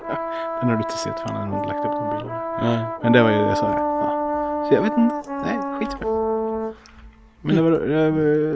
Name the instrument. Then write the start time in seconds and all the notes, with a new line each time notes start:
trombone
0.00 E4
1.49 D4
2.26 E4
3.00 D4
5.25 C#4
5.99 A3